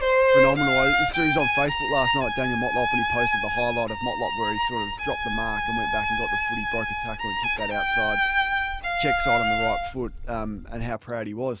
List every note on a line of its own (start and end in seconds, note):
0.00 0.55 C5
0.56 1.11 F5
1.13 1.39 G5
1.39 1.66 G#5
1.68 2.21 A#5
2.21 3.86 G#5
3.87 4.97 A#5
4.98 7.19 G#5
7.19 7.44 A#5
7.44 7.57 G#5
7.58 7.70 A#5
7.70 8.80 G5
8.83 9.93 F5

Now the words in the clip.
phenomenal. I so he was on Facebook last night, Daniel Motlop, and he posted the highlight of Motlop where he sort of dropped the mark and went back and got the footy, broke a tackle, and kicked that outside check side on the right foot um, and how proud he was.